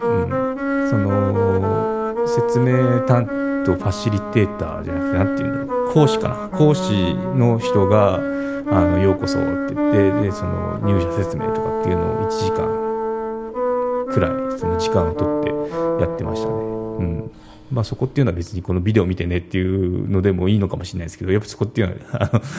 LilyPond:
\new Staff \with { instrumentName = "bassoon" } { \time 4/4 \tempo 4 = 111 ais8 c'8 cis'4 c'8 ais8 a4 | ais4 c'4 cis'4 gis4~ | gis4 cis'4. b8 a8 gis8 | fis2 b4 cis'4 |
d'4 cis'4 d'4 gis4 | e4 a2.~ | a4 b4 c'4 a4 | d4 e4 a,2 | }